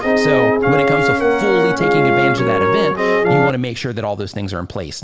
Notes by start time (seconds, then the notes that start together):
0.00 C4 D#4 G#4 D#5
0.60 C#4 F5
1.18 A#3 A#4 F#5
1.78 G#3 F4 F5
2.36 F#3 A#4 C#5
2.95 C4 G#4 D#5
3.22 F3 D4 F5